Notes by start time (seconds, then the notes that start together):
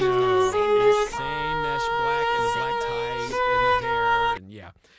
0.00 F#4
0.52 G#4
1.11 A#4
3.31 B4
3.82 A#4